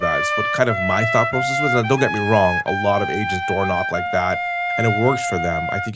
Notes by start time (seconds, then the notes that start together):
0.00 D5
0.67 E5
1.32 F5
1.83 G5
1.97 G#5
2.66 G5
3.93 F5